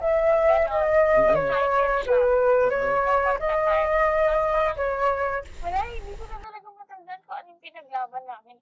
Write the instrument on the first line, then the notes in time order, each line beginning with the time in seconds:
flute
0.00 E5
0.70 D#5
1.35 C#5
2.06 B4
2.70 C#5
3.39 D#5
4.76 C#5